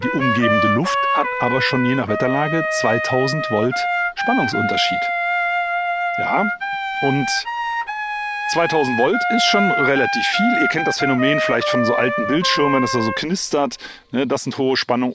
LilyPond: \new Staff \with { instrumentName = "trumpet" } { \time 4/4 \tempo 4 = 145 b'8 cis''8 d''4 cis''4 b'4~ | b'4 dis''2.~ | dis''4 f''4 g''4 f''4~ | f''1 |
g''2 ais''4 gis''4~ | gis''2 f''2 | g''4 f''4 g''8 f''8 dis''4 | d''2 c''2 | }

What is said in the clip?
Die umgebende Luft hat aber schon je nach Wetterlage 2000 Volt Spannungsunterschied. Ja, und 2000 Volt ist schon relativ viel. Ihr kennt das Phänomen vielleicht von so alten Bildschirmen, dass er so knistert. Ne, das sind hohe Spannungen.